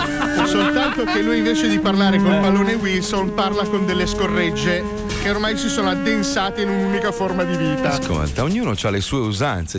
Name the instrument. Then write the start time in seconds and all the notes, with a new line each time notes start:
cello
0.00 D4
0.92 D#4
1.82 G3
2.73 G#3
5.48 C#4
6.37 A#3
7.27 C4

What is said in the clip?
Soltanto che lui invece di parlare col pallone Wilson parla con delle scorregge che ormai si sono addensate in un'unica forma di vita. Ascolta, ognuno ha le sue usanze.